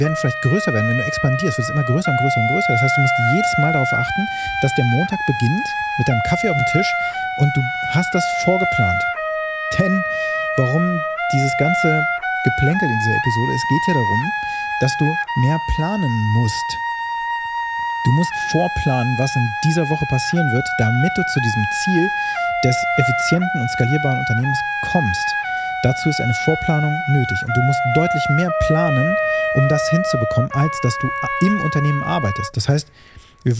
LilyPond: \new Staff \with { instrumentName = "trumpet" } { \time 4/4 \tempo 4 = 59 dis''2 f''2 | g''4 gis''4 f''4 fis''4 | f''4 dis''2 f''4 | fis''8 gis''8 ais''4 gis''4 ais''4~ |
ais''2 gis''2 | fis''4 gis''4 f''4 fis''4 | gis''4 fis''2 f''4 | dis''2 cis''2 | }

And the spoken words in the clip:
werden vielleicht größer werden. Wenn du expandierst, wird es immer größer und größer und größer. Das heißt, du musst jedes Mal darauf achten, dass der Montag beginnt mit deinem Kaffee auf dem Tisch und du hast das vorgeplant. Denn warum dieses ganze Geplänkel in dieser Episode. Es geht ja darum, dass du mehr planen musst. Du musst vorplanen, was in dieser Woche passieren wird, damit du zu diesem Ziel des effizienten und skalierbaren Unternehmens kommst. Dazu ist eine Vorplanung nötig und du musst deutlich mehr planen, um das hinzubekommen, als dass du im Unternehmen arbeitest. Das heißt, wir